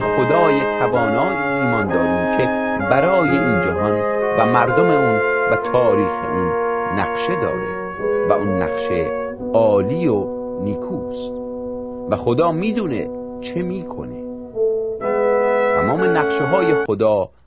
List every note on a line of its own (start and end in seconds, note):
0.00 0.91 G#3
0.00 0.92 D#4
0.00 3.28 G#4
0.00 0.94 C5
0.92 1.86 C#4
0.92 1.88 F5
1.86 2.78 C4
1.86 2.82 D#4
1.86 2.79 G#5
2.78 3.25 C#4
2.78 3.27 C#4
2.78 3.73 F5
3.26 3.73 F3
3.26 4.21 G#4
3.26 3.74 C#5
3.74 4.68 G#3
3.74 5.60 C5
3.74 4.67 D#5
4.21 4.68 F#4
4.67 5.62 A3
4.67 7.51 F4
4.67 5.61 F5
5.60 7.50 A#3
5.60 7.95 A#4
5.60 9.38 C#5
7.50 7.97 F#3
7.50 15.00 F#4
7.98 8.44 G#3
7.98 8.44 B4
8.44 9.38 A#3
8.44 9.35 C#5
9.35 14.53 B3
9.35 16.38 B4
9.35 15.00 D#5
14.53 15.00 A3
15.00 15.95 G#3
15.00 15.94 B3
15.00 15.93 E5
15.95 16.86 A3
15.95 16.86 C#4
15.95 16.86 F#5
16.40 16.86 A4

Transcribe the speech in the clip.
خدای توانایی ایمان داریم که برای این جهان و مردم اون و تاریخ اون نقشه داره و اون نقشه عالی و نیکوست. و خدا می‌دونه چه می‌کنه. تمام نقشه های خدا